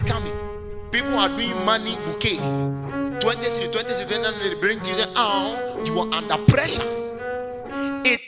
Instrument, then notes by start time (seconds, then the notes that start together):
double bass
0.01 G#3
0.98 C#4
1.44 F#3
1.93 G#3
2.38 C#3
2.89 C#4
3.11 B3
3.35 A#3
3.82 B3
4.07 A#3
4.30 G#3
4.78 F#3
5.27 C#4
5.51 B3
5.78 A3
6.21 G#3
6.73 A#3
7.18 B3
7.69 C#4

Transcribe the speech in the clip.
coming. People are doing money bouquet. 20 cedi, 20 cedi, 20 cedi, they bring you, oh, you are under pressure. It,